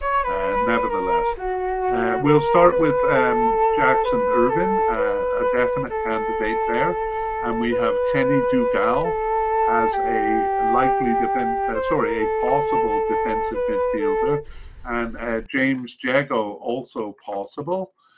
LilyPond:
\new Staff \with { instrumentName = "flute" } { \time 4/4 \tempo 4 = 133 cis''8 b'4. ais'4 fis'4~ | fis'4 ais'4 b'4 a'4~ | a'4 b'4 a'4 b'4~ | b'4 a'2.~ |
a'4 b'2. | a'2 g'2~ | g'2 c''8 ais'8 a'4~ | a'2 b'4 a'4 | }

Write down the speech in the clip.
Uh, nevertheless, uh, we'll start with um, Jackson Irvine, uh, a definite candidate there, and we have Kenny Dougall as a likely defense, sorry, a possible defensive midfielder, and James Jeggo also possible